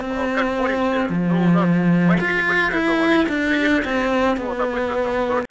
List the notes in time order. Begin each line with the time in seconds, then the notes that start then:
0.00 C4
1.09 F3
2.20 F4
2.71 E4
3.28 D4
3.84 C4
4.37 B3